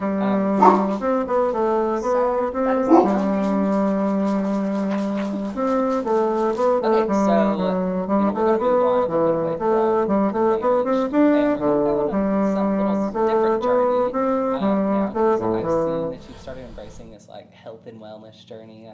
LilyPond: \new Staff \with { instrumentName = "bassoon" } { \time 4/4 \tempo 4 = 119 g2 c'8 b8 a4 | b4 c'4 g2~ | g2. c'4 | a4 b8 a8 g4 fis4 |
g8 a8 b4 e4 a4 | g8 a8 b8 c'8 d'4 d4 | g2 a4 b4 | c'4 g4 a8 a,8 e4 | }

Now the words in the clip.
Um, Sir, that is the mailman. okay, so you know we're going to move on a little bit away from the marriage, and we're going to go on a some little different journey uh, now because I've seen that you've started embracing this like health and wellness journey.